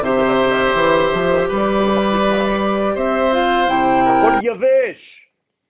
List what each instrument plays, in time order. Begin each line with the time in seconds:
0.00 bassoon C3, clarinet G4, oboe C5, flute E5
0.74 bassoon E3
1.13 bassoon F3
1.48 bassoon G3, oboe B4, flute D5
2.94 bassoon C4, oboe C5, flute E5
3.32 clarinet F4, flute F5
3.67 bassoon C3, clarinet E4, flute G5
4.05 oboe A#4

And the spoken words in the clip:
לזה רגליים, אין לזה תוכן, זה לא מחזיק מים. הכל יבש.